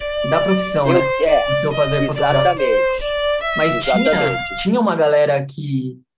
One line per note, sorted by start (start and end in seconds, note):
0.00 0.83 D5
0.83 1.26 C5
1.27 1.69 D5
1.70 2.12 D#5
2.15 2.57 D5
2.57 2.99 C5
3.01 3.41 D5
3.41 3.82 E5
3.82 4.68 F5